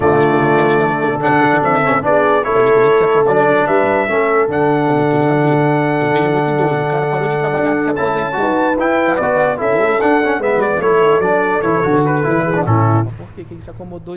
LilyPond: <<
  \new Staff \with { instrumentName = "trumpet" } { \time 4/4 \tempo 4 = 147 d''2. fis''4 | e''4 d''4 cis''2 | d''4 e''2 fis''4~ | fis''1~ |
fis''2.~ fis''8 a''8~ | a''4. g''4 d''4 e''8~ | e''8 fis''4 e''8 d''8 cis''4 d''8~ | d''8 cis''4 b'4. a'4 | }
  \new Staff \with { instrumentName = "horn" } { \time 4/4 f'2 a'2~ | a'4 gis'4 a'2~ | a'4 b'4 a'2~ | a'1~ |
a'1~ | a'8 b'2. a'8~ | a'4. b'4 a'4.~ | a'2~ a'8 gis'8 e'4 | }
  \new Staff \with { instrumentName = "trombone" } { \time 4/4 a2. d'4~ | d'8 cis'8 d'4 e'2 | d'2 cis'4 d'4~ | d'1~ |
d'2.~ d'8 e'8~ | e'8 fis'4 e'4 fis'4 e'8~ | e'8 d'8 cis'8 b4 e'4 d'8~ | d'8 e'8 fis'4 e'8. d'16 cis'4 | }
  \new Staff \with { instrumentName = "tuba" } { \time 4/4 d2. d'4 | c'4 b4 a2 | fis4 g4 a4 d4~ | d1~ |
d2~ d8 d'4 cis'8~ | cis'8 dis'4 e'4 b4 cis'8~ | cis'8 d'4 gis4 a4 fis8~ | fis8 e8 d4 e4 a,4 | }
>>